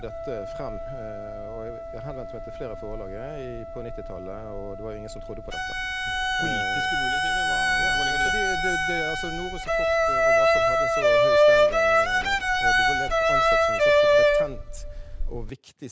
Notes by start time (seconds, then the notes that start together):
0.00 E5
5.51 F#5
9.67 E5
11.02 D5
11.72 E5
12.05 F#5
12.24 G5
12.40 F#5
13.10 E5
13.79 D5